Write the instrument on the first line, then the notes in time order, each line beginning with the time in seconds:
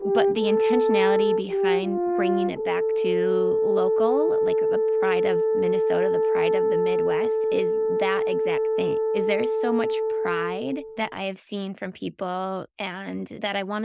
horn
0.00 G4
0.35 A4
1.48 G4
1.82 F4
2.55 A4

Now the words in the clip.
But the intentionality behind bringing it back to local, like the pride of Minnesota, the pride of the Midwest, is that exact thing. Is there so much pride that I have seen from people and that I want